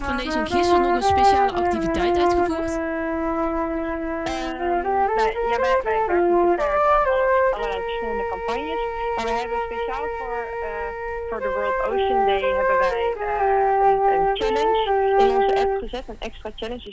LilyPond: \new Staff \with { instrumentName = "flute" } { \time 4/4 \tempo 4 = 121 cis'8 dis'8 f'4 g'4 f'8 e'8 | f'4 e'2.~ | e'4~ e'16 f'8 g'8 a'8 ais'8 c''8 a'16~ | a'16 f'4 d''4 c''4 ais'8.~ |
ais'1~ | ais'2. c''4 | g'4 c''4 ais'8 gis'8 g'4~ | g'4 a'4 g'2 | }